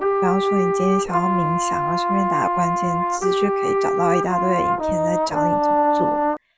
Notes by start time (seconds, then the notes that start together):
0.00 G4
1.11 F4
3.21 G4
4.26 F4
4.78 D#4
5.33 D4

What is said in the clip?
比方说，你今天想要冥想啊，顺便打个关键字，就可以找到一大堆的影片在教你怎么做。